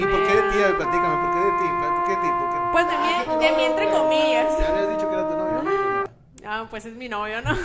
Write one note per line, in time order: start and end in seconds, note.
0.00 0.81 G4
0.82 3.25 F4
3.25 5.65 D#4
5.65 6.06 G4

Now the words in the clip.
¿De mí? ¿Por qué de ti? Platícame, ¿por qué de ti? ¿Por qué de ti? ¿Por qué? Pues de mí, ah, de mí entre comillas. Ya habías dicho que era tu novio, Ah, pues es mi novio, ¿no?